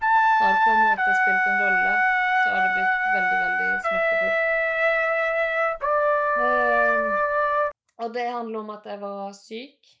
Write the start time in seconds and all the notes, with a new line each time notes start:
0.00 A5
0.97 F#5
3.83 E5
5.81 D5